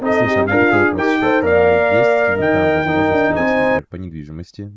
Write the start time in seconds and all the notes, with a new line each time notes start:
0.00 C4 D#4 A4 D#5
0.26 G4
0.46 D4 F4 A#4 F5
0.71 G#4
0.93 D#4 A#4 G5
0.99 G4
1.21 A4 C5
1.41 A#3 A#4 D5 F5
2.36 D#3 D#5 G5
2.84 D#4 A#4
3.11 D4
3.35 C4 C5 G#5